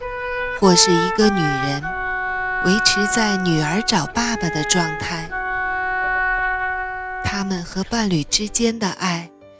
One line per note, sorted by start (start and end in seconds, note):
0.00 0.59 B4
0.61 1.19 A4
1.19 1.78 G4
1.82 4.13 F#4
4.13 5.29 G#4
5.29 7.64 F#4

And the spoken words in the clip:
或是一个女人维持在女儿找爸爸的状态，他们和伴侣之间的爱。